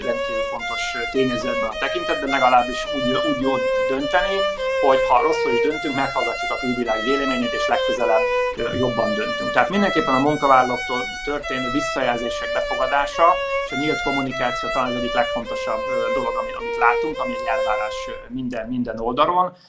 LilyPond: \new Staff \with { instrumentName = "violin" } { \time 4/4 \tempo 4 = 105 cis''4 f''4 dis''8 cis''8 dis''4 | f''8 dis''8 d''4 c''4 d''4 | c''4 ais'4 f''2 | e''4 d''8 c''8 b'4 d''4~ |
d''4 e''4 fis''2 | e''4 d''2 cis''4 | f''4 e''4 d''4 c''4~ | c''4 ais'4 c''2 | }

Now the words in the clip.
rendkívül fontos tényező ebben a tekintetben, legalábbis úgy, úgy jó dönteni, hogy ha rosszul is döntünk, meghallgatjuk a külvilág véleményét, és legközelebb jobban döntünk. Tehát mindenképpen a munkavállalóktól történő visszajelzések befogadása és a nyílt kommunikáció talán az egyik legfontosabb dolog, amit látunk, ami egy elvárás minden, minden oldalon.